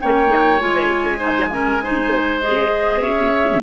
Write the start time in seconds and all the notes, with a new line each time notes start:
0.00 A#3 C#4 C#5 G5
0.27 D#4
0.59 G#3 F4 G#5
1.18 D#4 C5
1.51 C#4 A#4
1.81 D#4 C5
2.40 G#4 D#5
3.00 C#4 C#5 E5